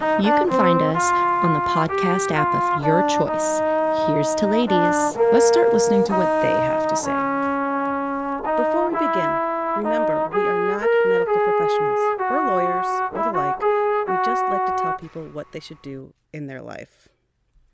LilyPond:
\new Staff \with { instrumentName = "trombone" } { \time 4/4 \tempo 4 = 128 dis'8 d'8 c'4 f'2 | g'4 f'4 d'4 dis'4~ | dis'2 d'4 ais4~ | ais4 dis'2 cis'4~ |
cis'2 dis'4 e'4~ | e'4 dis'4 gis'4 ais'4 | gis'2 fis'2 | e'8 fis'8 gis'4 fis'2 | }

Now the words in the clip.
You can find us on the podcast app of your choice. Here's to ladies. Let's start listening to what they have to say. Before we begin, remember we are not medical professionals or lawyers or the like. We just like to tell people what they should do in their life.